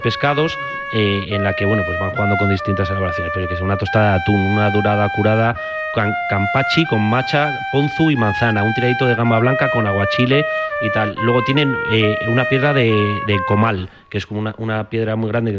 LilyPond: \new Staff \with { instrumentName = "trumpet" } { \time 4/4 \tempo 4 = 140 cis''2. dis''4~ | dis''4 f''4 d''2~ | d''4 g''2.~ | g''4 dis''4 f''2 |
g''2. gis''4 | g''4. f''8 dis''4 d''4 | dis''4 d''4 c''4 ais'4 | dis''2 cis''4 c''4 | }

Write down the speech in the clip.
pescados eh, en la que, bueno, pues van jugando con distintas elaboraciones. Pues yo que sé, una tostada de atún, una dorada curada, campachi con macha, ponzu y manzana, un tiradito de gamba blanca con aguachile y tal. Luego tienen eh, una piedra de, comal, que es como una, piedra muy grande que